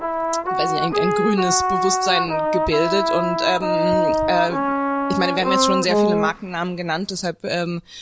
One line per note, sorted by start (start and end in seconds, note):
0.00 0.45 E4
0.45 0.90 F#4
0.92 1.37 G#4
1.37 2.27 F#4
2.28 2.70 D#4
2.70 3.60 E4
3.60 4.50 D#4
4.51 5.41 C#4
5.43 5.86 C4
5.86 6.32 G#3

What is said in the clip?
weiß nicht, ein, ein grünes Bewusstsein gebildet und ähm, äh, ich meine, wir haben jetzt schon sehr viele Markennamen genannt, deshalb ähm,